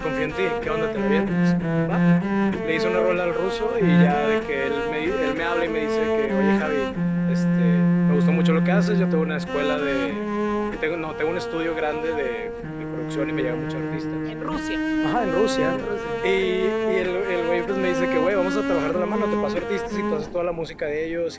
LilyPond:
\new Staff \with { instrumentName = "cello" } { \time 4/4 \tempo 4 = 95 c'8 ais8 a8 g8 f8 e8 f8 g8 | a4 ais4 f8 a8 ais4 | c'8 ais8 a4 g8 c'8 f4~ | f2. c'8 cis'8 |
gis4 ais2. | dis2. dis'4 | c'4 ais4 a4 ais4 | c'4 cis'4 gis4 ais8 gis8 | }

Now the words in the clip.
confío en ti, ¿qué onda, te lo avientas? Va. Le hice una rola al ruso y ya de que él me, él me habla y me dice que, oye, Javi, este, me gustó mucho lo que haces, yo tengo una escuela de... Tengo, no, tengo un estudio grande de de producción y me llegan muchos artistas. En Rusia. Ajá, en Rusia. Y, y el güey pues me dice que, güey, vamos a trabajar de la mano, te paso artistas y tú haces toda la música de ellos